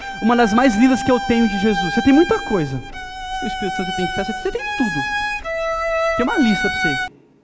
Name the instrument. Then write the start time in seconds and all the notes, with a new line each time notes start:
violin
0.00 G5
2.92 F#5
4.58 G#5
5.44 E5
6.27 F#5